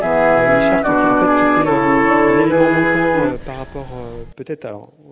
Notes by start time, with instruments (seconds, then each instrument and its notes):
0.00 bassoon E3, clarinet B3, oboe G#4, flute E5
0.45 clarinet C#4
0.82 bassoon B2, clarinet D4, oboe F#4, flute D5
1.26 oboe G#4
1.64 bassoon C#3, clarinet E4, oboe A4, flute C#5
2.06 bassoon D3
2.48 bassoon E3, oboe G#4, flute B4
3.12 clarinet D4